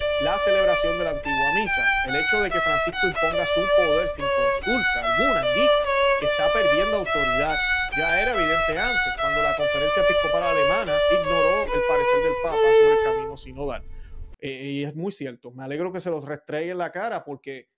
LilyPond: \new Staff \with { instrumentName = "violin" } { \time 4/4 \tempo 4 = 144 d''2. a''4 | g''4 fis''4 e''4 fis''8 e''8 | d''2 cis''4 fis''4 | e''4 d''4 cis''4 d''4~ |
d''4 e''4 fis''4 g''4 | e''4 fis''4 e''4 d''4~ | d''4 cis''4 d''4 cis''4 | b'2 a'2 | }